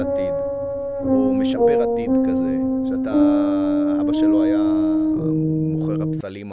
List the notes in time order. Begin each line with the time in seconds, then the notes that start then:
0.00 C#4
1.04 C4
1.57 A#3
2.06 C4
3.11 D4
4.11 D#4
5.16 D#3